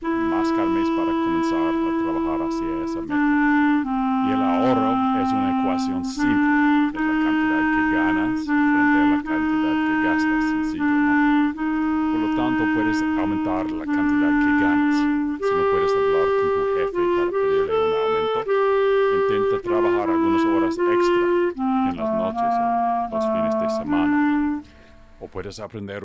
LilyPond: \new Staff \with { instrumentName = "clarinet" } { \time 4/4 \tempo 4 = 78 e'1 | d'4 c'2. | d'4 dis'2 d'4 | dis'2 d'4 dis'4~ |
dis'2 d'2 | g'2 f'8 g'8 a'4 | g'4. f'8 e'4 f'4 | c'8 a8 ais4 a4 d'4 | }